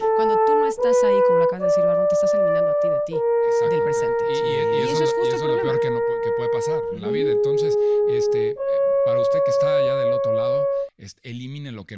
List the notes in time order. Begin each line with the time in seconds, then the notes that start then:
0.00 A4
0.78 B4
1.59 D5
3.11 A#4
7.01 G#4
8.56 C#5